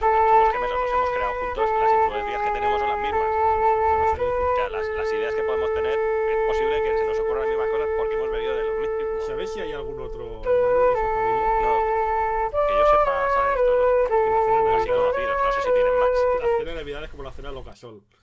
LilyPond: \new Staff \with { instrumentName = "flute" } { \time 4/4 \tempo 4 = 115 a'4 b'2 a'4 | gis'2 a'2 | b'4 a'2.~ | a'1~ |
a'1 | b'4 a'2. | d''4 cis''4 b'4 a'4~ | a'8 b'8 cis''4 b'4. ais'8 | }